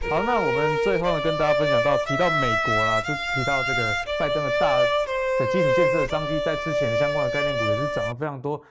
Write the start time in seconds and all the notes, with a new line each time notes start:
0.01 A#4
1.04 D5
2.06 E5
3.03 F5
4.05 D5
5.06 C5
6.09 D5